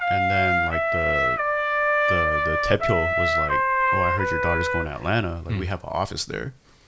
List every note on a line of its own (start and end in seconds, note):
0.00 0.70 F5
0.70 1.37 E5
1.37 2.76 D5
2.80 3.49 E5
3.49 4.18 C5
4.18 4.88 B4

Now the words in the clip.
And then like the the the Tepio was like, "Oh, I heard your daughter's going to Atlanta. Like we have an office there,